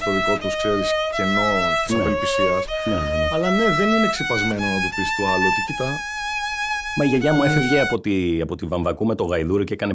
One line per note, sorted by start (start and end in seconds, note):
0.00 0.38 E5
0.41 1.12 D#5
1.12 1.88 E5
1.89 2.65 C#5
2.68 3.42 D#5
3.42 4.15 E5
4.15 4.53 F#5
4.58 4.92 G#5
4.92 5.67 A5
5.67 7.19 G#5
7.20 7.95 F#5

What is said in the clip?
στο δικό τους, ξέρεις, κενό της Ναι. απελπισίας. Ναι, ναι, ναι. Αλλά ναι, δεν είναι ξυπασμένο να του πεις του άλλου ότι κοίτα. Μα η γιαγιά μου έφευγε από τη, από τη Βαμβακού με το γαϊδούρι και έκανε